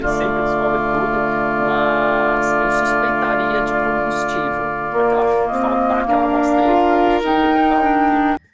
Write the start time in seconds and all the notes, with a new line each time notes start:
0.00 D3 A3 F4 D5
4.91 A#3
5.46 C4 D#5
6.06 D4 A#4 F5
6.64 F4
7.22 D#4 G5
7.80 D4